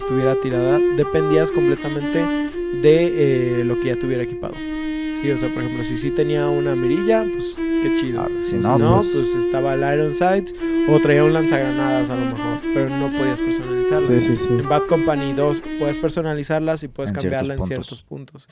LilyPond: \new Staff \with { instrumentName = "viola" } { \time 4/4 \tempo 4 = 119 g'4 f'4 g'4 f'8 dis'8 | d'4 f'2.~ | f'4 dis'2. | f'2. e'4 |
f'1~ | f'4 e'4 f'8 e'8 d'4 | c'8 d'8 e'8 cis'8 d'8 e'8 fis'4 | e'8 fis'8 g'8 e'8 cis'8 fis'16 e'16 dis'4 | }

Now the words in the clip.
estuviera tirada, dependías completamente de eh, lo que ya tuviera equipado. Sí, o sea, por ejemplo, si sí tenía una mirilla, pues qué chido. Arre, Si Si no, pues, pues, estaba el Iron Sights o traía un lanzagranadas a lo mejor, pero no podías personalizarla. Sí, sí, sí. En Bad Company 2 puedes personalizarlas y puedes En cambiarla ciertos en ciertos puntos.